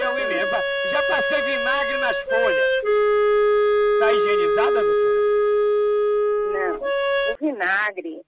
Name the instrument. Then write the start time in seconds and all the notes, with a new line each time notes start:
clarinet
0.00 C#5
2.26 C5
2.82 G#4
6.80 C#5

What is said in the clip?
alguém me já passei vinagre nas folhas. Está higienizada, doutora? Não. O vinagre,